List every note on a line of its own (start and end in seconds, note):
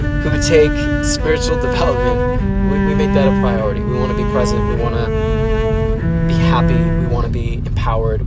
0.00 1.19 D4
1.19 2.38 B3
2.38 3.58 G3
3.60 4.77 G#3
4.77 5.97 A3
6.01 7.21 E3